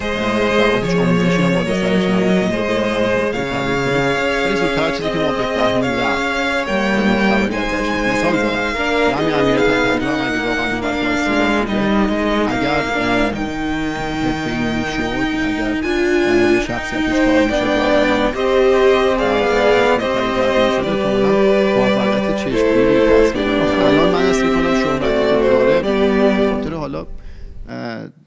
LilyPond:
<<
  \new Staff \with { instrumentName = "violin" } { \time 4/4 \tempo 4 = 72 dis''4 cis''4 dis''2 | f''2 dis''4 f''4 | g''4 gis''4 f''4 dis''8 f''8 | fis''4 f''4 dis''4 f''4 |
g''2. gis''4 | g''2 dis''4 f''4 | dis''4 d''2 c''4 | d''4 e''4 d''8 c''8 d''4 | }
  \new Staff \with { instrumentName = "violin" } { \time 4/4 c''4 cis''2 c''4 | cis''2 dis''4 cis''4~ | cis''4 c''4. ais'8 gis'4 | ais'1~ |
ais'1~ | ais'8 c''8 d''4 c''4 d''4 | c''4 b'2 a'4 | g'2 fis'4 g'4 | }
  \new Staff \with { instrumentName = "viola" } { \time 4/4 gis'2 ais'4 gis'4~ | gis'1 | ais4 dis'4. d'8 dis'4~ | dis'4 d'4 dis'4. d'8 |
dis'2. f'4 | dis'4 d'4 g'4 gis'4 | g'2. e'4 | d'4 c'4 a4 b4 | }
  \new Staff \with { instrumentName = "cello" } { \time 4/4 gis4 f4 fis4 gis4 | cis4 cis'4 c'4 cis'4 | g4 gis4. ais8 b4 | ais4. gis8 g8 gis8 ais4 |
dis2 dis'4 d'4 | dis'4 b4 c'4~ c'16 b8. | c'4 g2 a4 | b4 c'2 g4 | }
>>